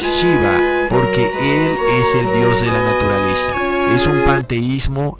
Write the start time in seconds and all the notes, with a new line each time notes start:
0.00 G#3 F4 B4 G#5
0.88 F#3 F#4 A#4 A#5
1.32 G#3 B4
1.77 A#3 C#5
2.22 F#3 A#4
2.65 B3 D#5 G#5
3.53 C#4 F4 C#5
3.97 G#4